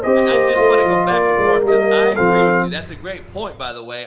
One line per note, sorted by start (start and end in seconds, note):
0.00 0.30 C4
0.00 0.54 G4
0.00 1.07 C5
0.00 1.07 D#5
0.30 0.57 A#3
0.54 0.84 A3
0.54 1.61 F4
0.84 1.09 F3
1.07 1.36 A#3
1.07 2.13 A#4
1.07 1.60 D5
1.37 1.62 G#3
1.61 2.16 G3
1.61 2.15 A#3
1.61 2.15 D#5
2.13 2.72 F3
2.13 2.70 C4
2.13 2.67 A4
2.13 2.69 F5